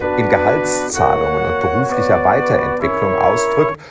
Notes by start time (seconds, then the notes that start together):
0.00 B3 D4 F#4 B4
0.93 A#3 F#4 C#5 F#5
1.88 B3 D5
2.37 B4
2.79 C#4 E4 A#4 C#5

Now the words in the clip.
in Gehaltszahlungen und beruflicher Weiterentwicklung ausdrückt,